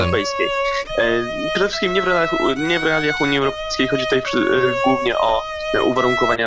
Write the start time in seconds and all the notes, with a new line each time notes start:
0.00 C#5
0.86 D#5
1.71 E5
2.56 F#5
3.41 D#5
4.25 C#5
5.11 D#5
5.95 E5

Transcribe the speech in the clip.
Europejskiej. E, przede wszystkim nie w realiach, nie w realiach Unii Europejskiej, chodzi tutaj głównie o uwarunkowania